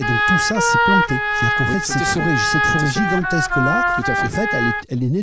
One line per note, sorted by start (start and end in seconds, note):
0.00 0.54 G#4
0.54 1.07 A#4
1.07 1.87 G#4
1.89 2.16 G4
2.17 2.94 G#4
2.94 3.21 G4
3.22 3.48 F#4
3.49 4.01 F4
4.01 4.28 G4
4.32 4.83 G#4